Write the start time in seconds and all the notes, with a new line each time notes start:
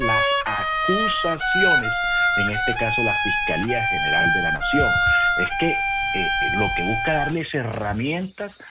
0.00 C#5
0.45 D#5
1.39 F#5
1.82 F5
2.52 F#5
2.75 G#5
3.67 G5
4.59 F5
5.49 G5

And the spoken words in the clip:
las acusaciones, en este caso la Fiscalía General de la Nación. Es que eh, eh, lo que busca darles herramientas